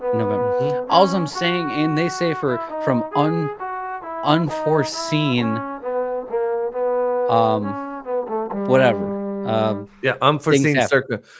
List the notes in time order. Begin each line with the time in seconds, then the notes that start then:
0.00 B3
0.87 C#4
1.34 F#4
2.47 E4
2.68 D#4
3.11 G#4
3.59 F#4
4.02 E4
4.49 D#4
4.92 E4
5.39 C#4
5.81 B3
6.29 A#3
6.71 B3
7.61 C#4
8.04 B3
8.28 A3
8.52 G3